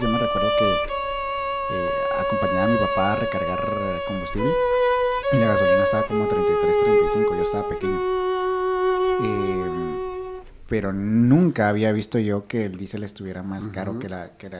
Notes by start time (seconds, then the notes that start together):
0.00 D5
0.88 C#5
4.38 B4
5.22 C#5
6.08 G#4
7.80 F#4